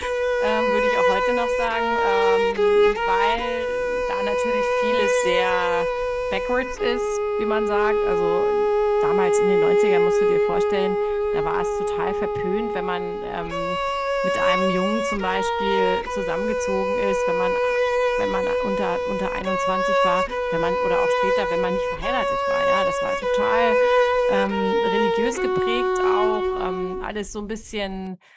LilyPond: \new Staff \with { instrumentName = "violin" } { \time 4/4 \tempo 4 = 71 b'2 ais'4 gis'8 ais'8 | b'1 | gis'1~ | gis'1 |
cis''2 ais'4 b'4~ | b'2. cis''4 | b'2 cis''4. b'8~ | b'4 ais'4 fis'2 | }